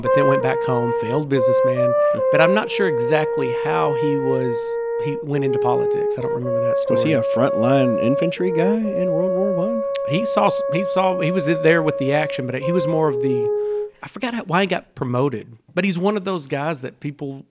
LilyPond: \new Staff \with { instrumentName = "horn" } { \time 4/4 \tempo 4 = 138 c''4 ais'2 c''4 | d''4 c''4 ais'2~ | ais'1~ | ais'16 gis'2 ais'8 cis''4 c''16~ |
c''16 cis''2. ais'8.~ | ais'16 cis''2.~ cis''8.~ | cis''1~ | cis''4 c''4 gis'2 | }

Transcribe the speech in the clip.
But then went back home, failed businessman. But I'm not sure exactly how he was. He went into politics. I don't remember that story. was he a frontline infantry guy in World War One? he saw he saw he was there with the action, but he was more of the. I forgot how, why he got promoted, but he's one of those guys that people,